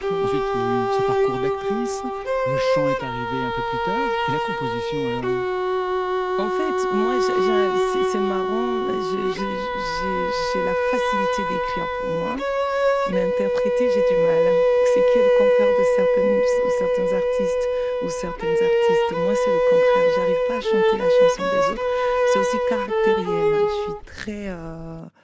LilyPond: \new Staff \with { instrumentName = "violin" } { \time 4/4 \tempo 4 = 80 g'2. c''4 | ais'2. fis'4~ | fis'1~ | fis'8 b'2.~ b'8~ |
b'8 cis''4 b'2~ b'8~ | b'1~ | b'8 ais'4 b'2 a'8 | b'8 cis''8 b'4. a'8 gis'4 | }